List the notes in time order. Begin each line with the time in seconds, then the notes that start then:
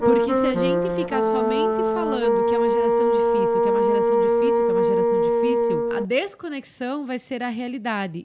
0.00 A#3
0.27 C4
0.53 F3
1.09 A3
2.20 A#3